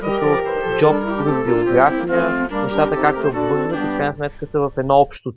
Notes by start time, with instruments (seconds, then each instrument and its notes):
0.00 bassoon G3, saxophone G4, viola A#4, oboe D#5
0.20 bassoon F3, oboe D5
0.44 bassoon E3, oboe C5
0.54 bassoon D#3
0.61 bassoon F3, viola A4
0.82 bassoon G3, saxophone D4, oboe A#4
1.03 saxophone E4, viola G4
1.15 saxophone D4
1.25 bassoon A3, saxophone C4, oboe A4
1.45 bassoon A#3, saxophone D4, viola F4
1.64 saxophone G3, bassoon C4, oboe G4
1.88 saxophone C4, viola E4
1.97 saxophone A#3
2.07 bassoon F3, saxophone A3, viola C4, oboe F4
2.49 bassoon G3, saxophone A#3, viola D4, oboe A#4
2.68 saxophone D4, viola G4
2.91 bassoon C3, saxophone D#4, oboe A4
3.13 saxophone A3, oboe A#4
3.22 oboe C5
3.32 bassoon D3, saxophone D4, viola F#4, oboe A4
3.52 saxophone C4
3.69 saxophone B3, viola D4, oboe G4
3.75 bassoon G2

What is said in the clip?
като джоб плюс биография, нещата как се обвързват и в крайна сметка са в едно общо